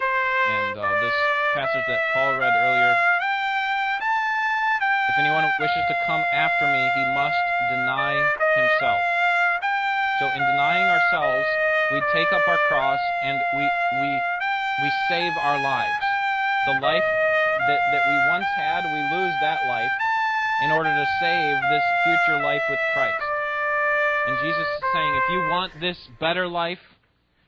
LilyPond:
\new Staff \with { instrumentName = "trumpet" } { \time 4/4 \tempo 4 = 75 c''4 d''4 e''4 f''4 | g''4 a''4 g''4 f''4~ | f''2 d''8 dis''8 f''4 | g''4 f''4 dis''4 d''4 |
f''2 g''4 gis''4 | g''4 dis''4 f''4 g''4~ | g''4 a''4 g''4 f''4 | e''4 d''2 c''4 | }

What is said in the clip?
And uh, this passage that Paul read earlier if anyone wishes to come after me, he must deny himself. So, in denying ourselves, we take up our cross and we, we, we save our lives. The life that, that we once had, we lose that life in order to save this future life with Christ. And Jesus is saying, if you want this better life,